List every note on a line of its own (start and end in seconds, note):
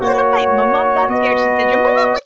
0.00 1.07 A#3
0.00 2.18 F#4
0.00 1.11 C#5
0.00 1.09 C#5
1.07 2.17 B3
1.07 2.19 B4
1.07 2.18 D#5